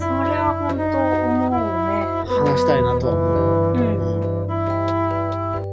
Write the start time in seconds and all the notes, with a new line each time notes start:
0.00 E4
0.76 D#4
1.51 E4
2.27 B3
3.00 E3
4.47 E4